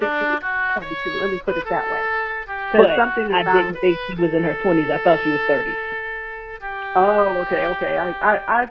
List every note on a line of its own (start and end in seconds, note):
0.00 0.40 D4
0.41 0.81 F#4
0.81 1.43 C#5
1.46 1.64 B4
1.64 2.46 A4
2.46 2.87 G4
2.87 3.29 F#4
3.31 3.73 A4
3.74 4.15 B4
4.16 6.60 A4
6.60 8.67 G4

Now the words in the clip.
think she was 22. Let me put it that way. But something about, I didn't think she was in her twenties. I thought she was thirties. Oh, okay, okay. I, I I